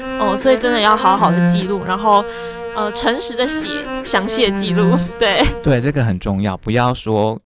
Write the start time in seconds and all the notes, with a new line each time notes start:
0.00 C4
0.43 A3
0.61 D4
0.81 A#3
0.98 C4
1.18 F3
1.63 A#3
3.43 D#4
3.65 D4
3.84 C4
4.06 A#3
4.25 A3
4.46 G3
4.66 F3
5.06 A#3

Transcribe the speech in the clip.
哦，所以真的要好好的记录，然后呃，诚实的写，详细的记录。对对，这个很重要，不要说。